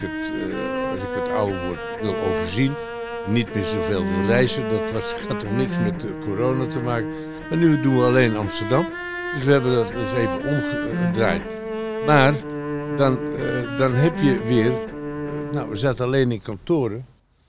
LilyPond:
\new Staff \with { instrumentName = "cello" } { \time 4/4 \tempo 4 = 121 dis'4 c'4 b4 c'8 ais8 | a4 ais2 a4 | g4 a4 ais8 gis8 g8 f8 | dis2. dis'4~ |
dis'4 e'4 f'4 ais4 | c'4 d'4 f8 g8 a4~ | a4 d2 d'8 cis'8 | b8 g8 a4 d2 | }